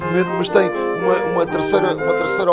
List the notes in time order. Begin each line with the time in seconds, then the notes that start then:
0.00 F3 F4 G#4 C5
0.25 D#4 G4
0.47 A#3 D4 F4
0.53 D5
0.72 G#3 C4
0.99 G3 A#3 A#4
1.23 F3 G#4
1.46 D#3 D#4 G4 G5
1.71 D4
1.96 A3 C4 C5 F5
2.20 G3 A#4